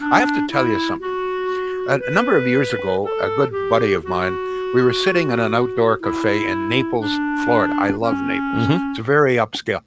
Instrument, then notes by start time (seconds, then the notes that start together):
clarinet
0.00 D4
0.49 E4
0.99 F#4
1.99 B4
3.03 A4
3.50 G4
4.03 F#4
6.00 E4
6.99 D4
8.00 C#4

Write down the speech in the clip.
I have to tell you something. A, a number of years ago, a good buddy of mine, we were sitting in an outdoor cafe in Naples, Florida. I love Naples. Mm-hmm. It's very upscale.